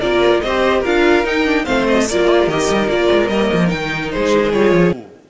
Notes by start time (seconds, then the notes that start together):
0.00 A#3 F4 A#4 D5
0.40 C4 G4 C5 D#5
0.80 D4 F4 A#4 F5
1.23 D#4 G5
1.44 D4
1.64 A3 C4 C5 F5
1.87 D#5
2.08 A#3 F4 A#4 D5
2.47 D#3 G4 D#5
2.70 G3
2.87 A#3 F4 D5
3.11 G#3
3.28 G3 A#3 D#5
3.52 F3
3.68 D#3 D#4 G5
4.10 G#3 G#4 C5
4.53 G3 F4 C#5
4.72 F3